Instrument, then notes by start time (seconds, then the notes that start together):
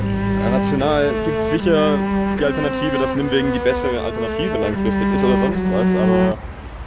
cello
0.00 G3
0.82 A3
1.59 G3
2.40 C4
3.18 B3
3.94 A3
4.74 G3
5.54 F#3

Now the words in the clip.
rational gibt es sicher die Alternative, dass Nimwegen die bessere Alternative langfristig ist oder sonst was, aber